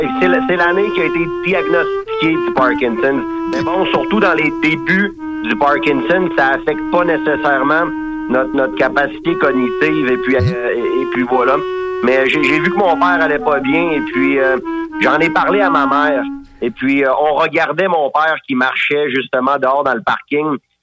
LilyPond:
\new Staff \with { instrumentName = "clarinet" } { \time 4/4 \tempo 4 = 117 c'4 f'2 g'4 | a'8 f'8 d'8 e'16 f'16 e'2~ | e'2 dis'4 e'4~ | e'4 dis'2.~ |
dis'2 fis'2~ | fis'4 f'4 fis'2 | f'4 cis'4 b8 cis'8 dis'8 f'8 | fis'8 e'8 dis'4 cis'2 | }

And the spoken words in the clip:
C'est l'année qui a été diagnostiquée du Parkinson. Mais bon, surtout dans les débuts du Parkinson, ça affecte pas nécessairement notre, notre capacité cognitive et puis euh, et, et puis voilà. Mais j'ai vu que mon père allait pas bien et puis euh, j'en ai parlé à ma mère. Et puis euh, on regardait mon père qui marchait justement dehors dans le parking.